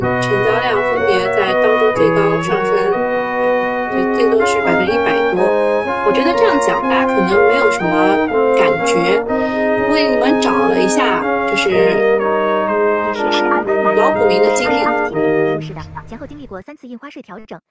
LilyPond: <<
  \new Staff \with { instrumentName = "trumpet" } { \time 4/4 \tempo 4 = 123 dis''4. e''8 fis''8 e''8 dis''4 | cis''2 dis''2~ | dis''4 f''4 g''4 gis''4~ | gis''4 ais''4 gis''8 g''8 f''4 |
g''4 f''2 dis''4~ | dis''4 gis''4. fis''8 f''4 | dis''4 cis''4 c''4 ais'4 | dis''4 f''2 dis''4 | }
  \new Staff \with { instrumentName = "horn" } { \time 4/4 b'2 cis''4 b'4~ | b'4 ais'4 b'2 | gis'2 ais'4 c''4 | cis''2 c''4 cis''4 |
ais'4 c''4 ais'4. gis'8~ | gis'1 | ais'2 gis'4 f'4 | ais'4 c''4 ais'8 gis'8 g'4 | }
  \new Staff \with { instrumentName = "trombone" } { \time 4/4 fis'1 | gis'4 fis'2.~ | fis'4 f'8 dis'8 cis'4 dis'4 | f'1 |
dis'4 c'4 cis'4 dis'4~ | dis'4. cis'8 dis'4 cis'4 | ais4 dis'2 d'4 | dis'2 d'4 ais4 | }
  \new Staff \with { instrumentName = "tuba" } { \time 4/4 b,4 b4 ais4 b4 | e4 fis4 b2 | c'4 cis'8 c'8 ais4 gis4 | cis'8 c'8 ais4 c'4 ais4 |
dis'4 a4 ais4 c'4 | cis'4 c'2 cis'4 | g2 gis2 | g4 gis4 ais4 dis4 | }
>>